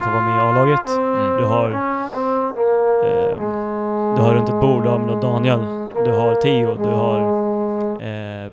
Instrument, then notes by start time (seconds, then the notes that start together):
trombone
0.00 F4
0.85 C4
1.69 C#4
2.13 C4
2.55 A#3
3.37 G#3
5.91 A#3
6.75 G#3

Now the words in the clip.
får vara med i A-laget. Mm. Du har eh, du har runt ett bord, du har med Daniel, du har Theo, du har eh,